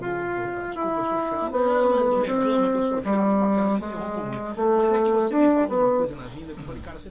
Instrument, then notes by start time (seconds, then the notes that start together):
bassoon
0.00 F4
0.75 E4
1.51 B3
2.26 C4
3.04 G3
3.79 G#3
4.55 A3
5.30 D4
5.68 B3